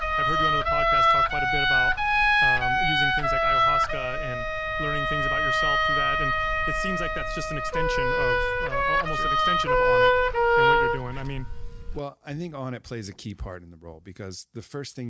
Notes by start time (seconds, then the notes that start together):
0.00 D#5
0.65 E5
1.29 F#5
1.97 G#5
2.60 F#5
3.22 E5
3.88 D#5
7.72 B4
8.70 C#5
9.04 D#5
9.66 B4
10.33 A#4